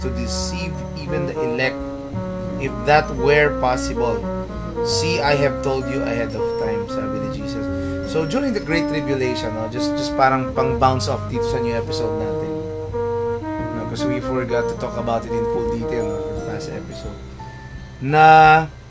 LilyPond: \new Staff \with { instrumentName = "bassoon" } { \time 4/4 \tempo 4 = 114 fis2 f8 dis8 cis4 | fis4 gis4 ais8 c'8 cis'8 ais8 | fis8 gis8 ais4 c'4 cis'4 | ais4 c'4 cis'2~ |
cis'8 d'4 dis'4 d'4 c'8 | ais8 gis4 ais4 dis4.~ | dis8 ais4 dis'4 d'8 c'8 ais8 | gis4 ais4 dis2 | }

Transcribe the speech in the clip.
to deceive even the elect, if that were possible. Mhm. See, I have told you ahead of time, sabi ni Jesus. So, during the Great Tribulation, no, just just parang pang bounce off dito sa new episode natin. Mhm. No, because we forgot to talk about it in full detail no, for the past episode. Na